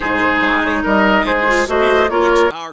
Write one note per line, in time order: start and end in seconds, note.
0.00 0.41 G#2
0.00 1.47 D#4
0.00 0.82 G#4
0.00 0.60 C5
0.41 0.83 G#3
0.64 0.85 C#5
0.83 1.24 G3
0.83 1.25 A#4
0.83 1.26 D#5
1.24 1.65 G#3
1.24 1.67 G#4
1.24 1.68 C5
1.47 1.66 F4
1.66 2.09 A3
1.66 2.08 F#4
1.66 2.10 C5
1.66 2.09 D#5
2.09 2.51 A#3
2.09 2.51 F4
2.09 2.51 A#4
2.09 2.51 C#5